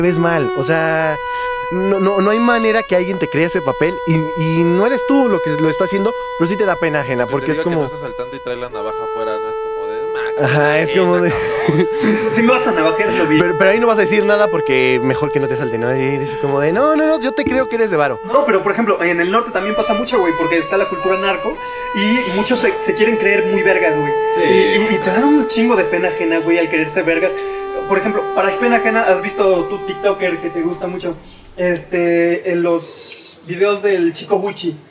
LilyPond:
\new Staff \with { instrumentName = "violin" } { \time 4/4 \tempo 4 = 62 fis'4 b'4 cis''4 b'4~ | b'1~ | b'4 a'2.~ | a'1~ |
a'1~ | a'16 d''8 b'8 cis''4 b'4 a'8.~ | a'1 | g'1 | }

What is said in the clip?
ves mal. O sea, no, no, no hay manera que alguien te crea ese papel y, y no eres tú lo que lo está haciendo, pero sí te da pena ajena porque te es diga que como... no es asaltante y trae la navaja afuera, no es como de. "Ma, qué Ajá, es como de- cabrón". Si me vas a navajear, lo vi. Pero, pero ahí no vas a decir nada porque mejor que no te salte, ¿no? Y dices como de, no, no, no, yo te creo que eres de varo. No, pero por ejemplo, en el norte también pasa mucho, güey, porque está la cultura narco y muchos se, se quieren creer muy vergas, güey. Sí, y, y- y te dan un chingo de pena ajena, güey, al creerse vergas. Por ejemplo, para pena ajena, has visto tu TikToker que te gusta mucho, este, en los videos del chico Gucci.